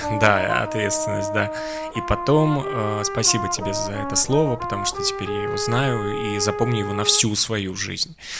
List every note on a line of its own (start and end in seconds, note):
0.00 0.32 D4
0.32 0.48 D#4
0.48 0.64 F4
0.64 1.94 D#4
1.94 2.60 F4
2.60 3.24 G4
3.24 3.57 F4
3.60 3.93 D#4
3.93 4.26 C#4
4.29 4.59 D#4
4.59 4.92 F4
4.94 5.25 G4
5.25 7.23 G#4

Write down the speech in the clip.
Да, ответственность, да. И потом э, спасибо тебе за это слово, потому что теперь я его знаю и запомню его на всю свою жизнь.